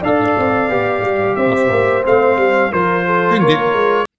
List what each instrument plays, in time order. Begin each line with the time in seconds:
0.00 tuba D4, trombone A4, horn D5, trumpet F5
0.37 tuba C4
0.68 tuba B3, trombone G4
1.01 tuba G3
1.35 tuba C4, horn C5, trumpet E5
1.70 tuba A#3
2.04 tuba A3, trombone C4, trumpet F5
2.36 tuba G3
2.71 tuba F3, trombone F4, horn A#4, trumpet C5
3.06 horn A4
3.39 tuba A#3, horn A#4, trumpet C#5
3.73 tuba G#3